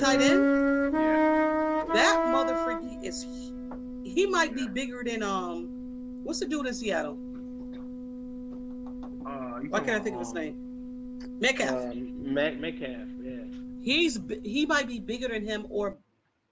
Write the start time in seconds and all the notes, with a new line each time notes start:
0.00 C#4
0.91 D#4
1.87 E4
2.80 B3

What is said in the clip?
tight end. yeah. That mother freaky is. He might be bigger than um. What's the dude in Seattle? Uh, you Why can't I about, think of his um, name? Metcalf. Um, Mac- Metcalf. Yeah. He's he might be bigger than him or